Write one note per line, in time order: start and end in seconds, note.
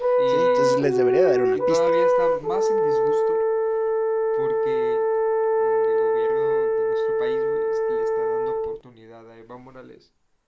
0.00 0.80 B4
0.81 1.59 F#4
1.59 2.39 B4
2.43 8.81 A4